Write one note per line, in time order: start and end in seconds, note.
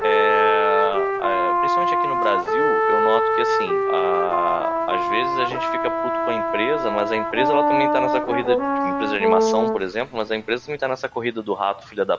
0.00 0.92 A4
0.93 1.22 G4
1.22 2.45 F4
2.46 3.67 A4
3.67 4.29 G4
4.29 4.59 F4
4.59 4.89 E4
4.89 5.50 F4
5.53 7.34 E4
7.34 8.26 D4
8.28 8.43 C#4
8.45 8.57 B3
8.57 9.18 C#4
9.18 9.79 A3